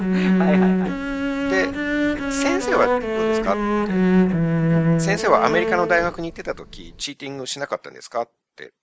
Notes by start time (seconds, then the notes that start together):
0.00 F#3
0.88 C#4
1.74 D4
2.19 C#4
2.60 B3
3.01 A3
3.46 G#3
3.88 F#3
4.32 E3
5.16 A3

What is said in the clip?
はいはいはい。で、先生はどうですかって。うん。先生はアメリカの大学に行ってた時、チーティングしなかったんですかって。